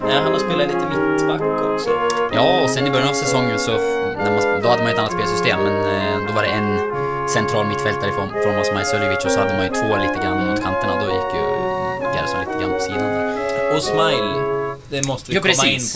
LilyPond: <<
  \new Staff \with { instrumentName = "trumpet" } { \time 4/4 \tempo 4 = 130 gis'2 ais'4 gis'4 | cis''4 dis''4 f''2 | fis''4 f''4 dis''4 cis''4~ | cis''4 c''2 cis''4~ |
cis''2 dis''4 f''4 | g''4 gis''4 fis''4 gis''4 | ais''2 gis''4 fis''4~ | fis''4 e''4 dis''8 cis''4. | }
  \new Staff \with { instrumentName = "horn" } { \time 4/4 dis'4 f'4 g'4 dis'4 | ais'4 gis'2. | ais'4 b'4 ais'4 gis'4 | ais'4 gis'2.~ |
gis'2 c''4 cis''4~ | cis''4 dis''8 c''8 ais'8 c''8 cis''4~ | cis''2~ cis''8 b'8 ais'4 | dis''4 cis''4 c''4 gis'4 | }
  \new Staff \with { instrumentName = "trombone" } { \time 4/4 c'4. cis'4. c'4 | f'4 dis'4 cis'2~ | cis'4 d'4 dis'4 f'4 | dis'4. f'8 fis'4 f'4~ |
f'2 gis'2 | ais'4 gis'8 f'8 fis'4 f'4 | fis'2 f'4 fis'4 | gis'2 fis'8 e'4. | }
  \new Staff \with { instrumentName = "tuba" } { \time 4/4 gis8 g8 f4 dis4 gis4 | ais4 c'4 cis'4 b4 | ais4 gis4 fis4 f4 | g4 gis2 cis4~ |
cis2 gis4 cis'4 | c'8 ais8 c'8 d'8 dis'4 cis'8 b8 | ais8 gis8 fis4 cis'4 dis'8 cis'8 | c'4 cis'4 gis4 cis4 | }
>>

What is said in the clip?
Nej, han har spelat lite mittback också. Ja, och sen i början av säsongen så, när man, då hade man ju ett annat spelsystem, men eh, då var det en central mittfältare i form, form av Smaj Suljevic och så hade man ju två lite grann Mm. mot kanterna. Då gick ju mm, Gerson lite grann på sidan där. Och Smile, det måste vi Ja, komma precis.